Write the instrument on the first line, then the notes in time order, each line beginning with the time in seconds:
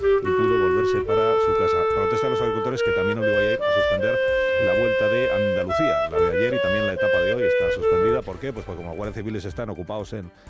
clarinet
0.00 G4
0.22 F#4
1.05 A4
2.74 A#4
3.18 C5
3.59 D5
3.98 C5
5.67 E5
6.12 A4
6.31 B4
6.51 C#5
6.95 C5
7.38 B4
7.79 A4